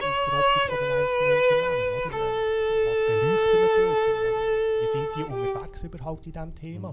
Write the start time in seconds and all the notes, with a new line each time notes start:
0.00 C#5
0.69 B4
2.11 A4
5.28 G4